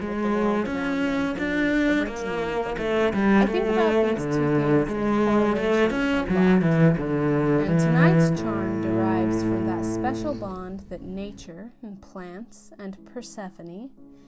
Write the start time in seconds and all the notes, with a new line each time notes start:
0.00 G#3
0.65 C#4
1.38 D4
2.06 A#3
2.78 A3
3.13 G3
3.47 A3
4.17 D3
4.87 G#3
5.57 A3
5.90 C#4
6.29 F#3
6.61 E3
6.97 D3
7.66 E3
8.35 A2